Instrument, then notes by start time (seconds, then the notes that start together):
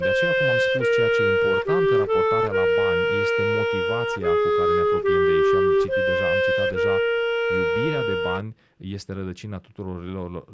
clarinet
0.00 C5
0.80 A#4
1.65 G4
2.06 A4
2.50 A#4
4.21 G#4
5.02 G4
5.88 C5
6.73 A#4